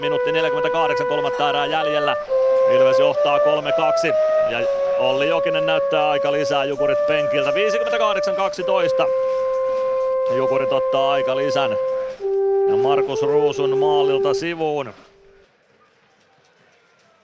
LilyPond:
\new Staff \with { instrumentName = "horn" } { \time 4/4 \tempo 4 = 133 b'1 | d''4 c''2 d''4 | e''4 dis''4 cis''2~ | cis''2. d''4~ |
d''2. c''4~ | c''1~ | c''2. g'4~ | g'4 a'4 g'2 | }